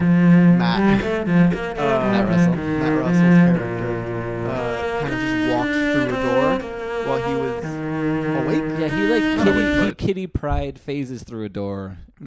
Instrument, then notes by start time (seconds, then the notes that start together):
cello
0.00 F3
0.73 G3
1.01 A3
1.26 F3
1.53 A#3
1.75 A3
2.02 G3
2.28 F3
2.55 D#3
3.04 F3
3.57 A#2
4.55 A#3
5.08 D#4
5.58 D4
6.09 C4
6.60 A#3
7.62 D#3
8.88 D#4
9.39 D4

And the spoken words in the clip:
Matt uh, Matt Russell Matt Russell's character uh, kind of just walked through a door while he was awake. Yeah, he like Not kitty awake, he but- Kitty Pryde phases through a door in